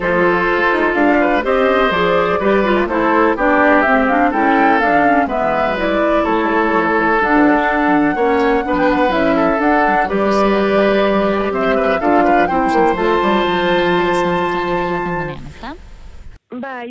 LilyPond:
<<
  \new Staff \with { instrumentName = "flute" } { \time 4/4 \tempo 4 = 125 c''2 f''4 dis''4 | d''2 c''4 d''4 | e''8 f''8 g''4 f''4 e''4 | d''4 cis''2 fis''4~ |
fis''2~ fis''16 g''16 fis''8 e''4 | fis''4 d''2. | e''4 f''4 g''4 a''4~ | a''1 | }
  \new Staff \with { instrumentName = "oboe" } { \time 4/4 a'2~ a'8 b'8 c''4~ | c''4 b'4 a'4 g'4~ | g'4 a'2 b'4~ | b'4 a'2.~ |
a'4 cis''4 b'4. a'8~ | a'4 b'2. | c''8 b'8 a'8 b'8 c''2~ | c''1 | }
  \new Staff \with { instrumentName = "clarinet" } { \time 4/4 f'2. g'4 | gis'4 g'8 f'8 e'4 d'4 | c'8 d'8 e'4 d'8 cis'8 b4 | e'2. d'4~ |
d'4 cis'4 d'4 e'4 | d'4 g'2.~ | g'4 f'4 e'4 f'4~ | f'1 | }
  \new Staff \with { instrumentName = "bassoon" } { \time 4/4 f4 f'8 dis'8 d'4 c'4 | f4 g4 a4 b4 | c'4 cis'4 d'4 gis4~ | gis4 a2 d'4~ |
d'4 ais4 b4 cis'4 | d'4 g2. | c'4 d'4 c'8 ais8 a8 g8 | f1 | }
>>